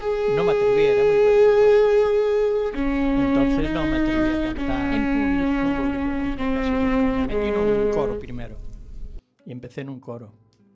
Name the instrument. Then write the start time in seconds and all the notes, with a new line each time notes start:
viola
0.00 G#4
2.74 C#4
3.63 D#4
4.57 C#4
6.37 C4
7.28 G#3